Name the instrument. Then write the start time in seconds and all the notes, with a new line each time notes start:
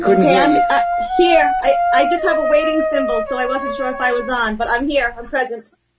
flute
0.00 F5
1.07 F#5
1.62 F5
2.17 D#5
3.26 C#5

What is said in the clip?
couldn't Okay, hear I'm you. uh, here. I, I just have a waiting symbol, so I wasn't sure if I was on, but I'm here. I'm present.